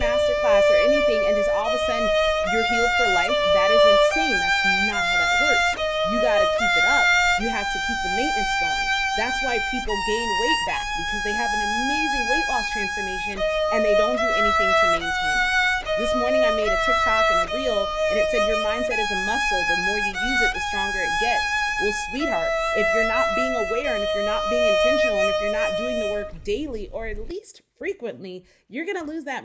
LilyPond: \new Staff \with { instrumentName = "violin" } { \time 4/4 \tempo 4 = 73 d''2 dis''4 f''4 | d''4 g''4 f''4 dis''4 | f''4 g''2. | ais''4 gis''2.~ |
gis''16 dis''4 e''4 fis''4 dis''8.~ | dis''16 e''4 dis''4.~ dis''16 gis''4~ | gis''8 fis''8 gis''2 e''4~ | e''4 dis''2. | }